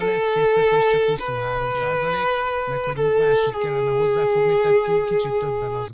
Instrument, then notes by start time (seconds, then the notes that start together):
violin
0.00 A4
1.19 B4
2.96 A4
3.53 G#4